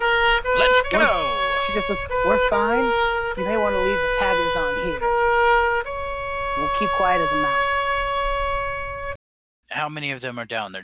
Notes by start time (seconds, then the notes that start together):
0.00 A#4
0.44 B4
0.83 C#5
2.09 B4
2.51 A#4
3.36 B4
5.00 A#4
5.84 C#5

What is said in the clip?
Let's go. She just goes, We're fine. You may want to leave the taggers on here. We'll keep quiet as a mouse. How many of them are down there?